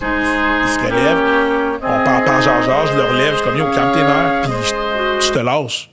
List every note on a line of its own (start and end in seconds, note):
0.00 0.90 G#3
0.00 0.87 D#4
0.00 0.89 G#4
0.00 0.90 C5
0.87 1.79 A#3
0.87 1.76 C#4
0.87 1.78 G4
0.87 1.80 C#5
1.80 2.69 C4
1.80 2.23 C4
1.80 2.68 G#4
1.80 3.59 D#5
2.23 2.68 D#4
2.68 3.58 G#3
2.68 4.92 G#4
2.68 3.58 C5
3.58 4.47 C#4
3.58 4.47 C#5
3.58 4.46 F5
4.46 5.36 G#3
4.46 5.36 C5
4.46 5.36 D#5
4.94 5.36 F#4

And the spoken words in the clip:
Il il se relève. On part par genre, je le relève. Je suis comme, yo, calme tes nerfs, puis je, je te lâche.